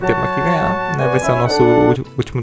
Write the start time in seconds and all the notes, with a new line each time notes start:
0.00 F#3 F#4 C#5 A5
0.98 B3 D5 G#5
1.22 C#4 E4 E5
1.45 D4 A4 F#5